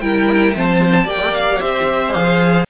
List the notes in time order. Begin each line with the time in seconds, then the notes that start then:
0.00 G3 E4 A#4 G5
0.54 F3 C4 C5 A5
1.03 A#3 G4 D5 G5
1.34 F5
1.60 C4 C5 E5
2.13 F3 G#4 F5